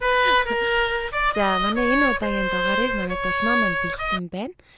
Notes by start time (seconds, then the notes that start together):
0.01 B4
0.45 A#4
1.12 D5
1.33 D#5
1.75 C#5
2.21 C5
3.08 C#5
3.97 D#5